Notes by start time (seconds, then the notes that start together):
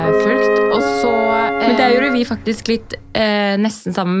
0.00 G#3 C4 G#4 D#5
0.74 C#4 F5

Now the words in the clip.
fulgt. Og så eh, Men det gjorde vi faktisk litt eh, nesten sammen.